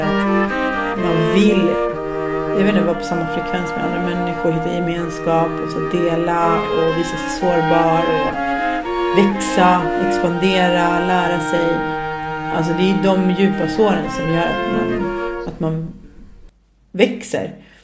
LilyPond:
<<
  \new Staff \with { instrumentName = "flute" } { \time 4/4 \tempo 4 = 124 d''4 dis''2 d''4 | dis''2 f''2~ | f''2~ f''16 dis''4.~ dis''16~ | dis''2~ dis''16 gis''4 g''8.~ |
g''16 gis''4 f''4 ais''4 gis''8.~ | gis''16 f''4 g''2~ g''8.~ | g''1~ | g''2 f''8. dis''16 cis''4 | }
  \new Staff \with { instrumentName = "oboe" } { \time 4/4 ais'8 a'8 g'4 c''4 ais'4~ | ais'1~ | ais'1~ | ais'4~ ais'16 c''2 ais'8.~ |
ais'16 c''4 gis'4 cis''4 c''8.~ | c''16 ais'2.~ ais'8.~ | ais'1~ | ais'4 c''2 ais'4 | }
  \new Staff \with { instrumentName = "viola" } { \time 4/4 g'8 f'8 dis'8 d'8 f'2 | g'2 d'2~ | d'2~ d'16 g'4.~ g'16~ | g'4~ g'16 gis'4 dis'4.~ dis'16~ |
dis'4~ dis'16 cis'8 dis'8 f'4 dis'8.~ | dis'16 f'4 dis'2~ dis'8.~ | dis'1~ | dis'2 f'2 | }
  \new Staff \with { instrumentName = "cello" } { \time 4/4 g4 c'8 ais8 a4 ais4 | dis2 ais2~ | ais2~ ais16 dis4.~ dis16~ | dis4~ dis16 gis8 ais8 c'8 cis'8 dis'8.~ |
dis'16 c'4 cis'8 c'8 ais4 c'8.~ | c'16 d'4 dis'2 dis8.~ | dis1 | dis'8 d'8 c'8 ais8 a4 ais4 | }
>>